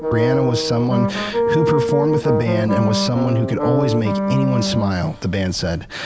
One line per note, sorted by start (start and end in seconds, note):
0.00 0.88 D#3
0.88 1.10 G3
1.14 1.32 G#3
1.32 2.21 A#3
2.22 2.45 D#3
2.45 2.66 F3
2.66 3.11 G3
3.11 3.56 C3
3.56 4.01 D3
4.03 4.93 G3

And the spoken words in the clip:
Brianna was someone who performed with the band and was someone who could always make anyone smile, the band said.